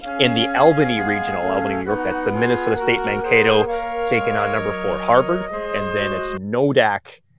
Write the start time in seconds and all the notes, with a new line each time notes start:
0.00 C#4 G#4 F5
0.93 G#3 B3
1.38 A3 C#4
1.85 B3 D#4 F#4 F#5
2.32 F4 G#4
2.73 A#3 F#4 A#4
3.22 G#4 C5
3.67 A#4 C#5 F5
4.17 G#3
4.56 F#3 D#5
5.50 G#3 G#4 C5
5.95 F#4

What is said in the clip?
In the Albany regional, Albany, New York, that's the Minnesota State Mankato taking on number four Harvard, and then it's Nodak